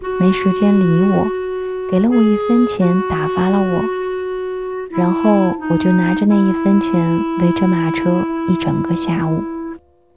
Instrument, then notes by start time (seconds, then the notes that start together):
clarinet
0.01 F#4
2.09 G#4
2.78 F#4
4.90 E4
5.58 D#4
6.27 E4